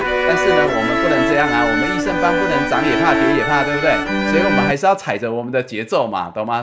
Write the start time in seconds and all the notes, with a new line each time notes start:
0.00 B3 F#4 B4 D5
0.66 C#4 E4 A4 E5
1.34 D4 F#5
2.05 B3 B4 G5
2.71 C#4 E4 A4
3.35 D4 F#5
4.05 G3 B4 G5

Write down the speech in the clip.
但是呢，我们不能这样啊，我们益生帮不能涨也怕跌也怕，对不对？所以我们还是要踩着我们的节奏嘛，懂吗？